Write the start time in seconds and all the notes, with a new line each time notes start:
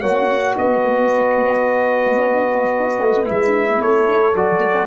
0.00 A#3 F#4 C#5 F#5
0.57 B3 B4 D#5
3.00 A3
3.25 G#3 E4 E5
3.80 A3 A4 C#5
4.34 F#3 F#4 D5